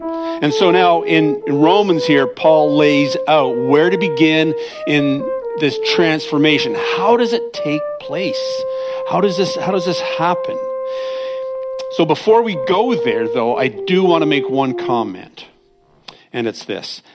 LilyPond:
\new Staff \with { instrumentName = "horn" } { \time 4/4 \tempo 4 = 127 e'4 a'4 gis'4 a'4 | b'4 c''2 ais'4~ | ais'2 dis''8 d''8 c''8 ais'8 | a'4 ais'2. |
d''4 c''2.~ | c''1~ | c''2 ais'8 c''8 ais'4~ | ais'8 gis'8 g'2 f'4 | }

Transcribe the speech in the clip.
And so now in, in Romans here, Paul lays out where to begin in this transformation. How does it take place? How does this, how does this happen? So before we go there, though, I do want to make one comment. And it's this.